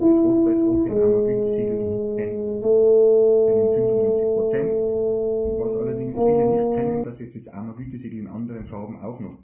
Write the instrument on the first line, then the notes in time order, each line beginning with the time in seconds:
tuba
0.00 E4
0.89 G#3
2.61 A3
6.16 A#3